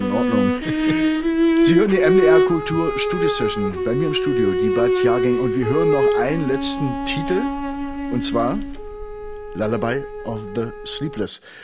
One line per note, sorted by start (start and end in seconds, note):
0.00 0.61 B3
0.61 1.22 D#4
1.22 1.85 E4
1.91 2.48 F#4
2.48 3.73 G#4
3.73 5.61 F#4
5.61 6.24 G#4
6.25 8.75 C#4
8.75 11.23 G#4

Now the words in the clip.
in Ordnung. Sie hören die MDR Kultur Studio Session bei mir im Studio, die Bad Jahrgang und wir hören noch einen letzten Titel und zwar Lullaby of the Sleepless.